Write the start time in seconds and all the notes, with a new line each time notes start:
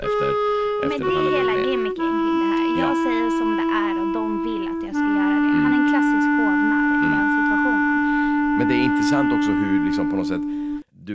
0.02 G#4
0.99 F#4
1.95 E4
4.90 D4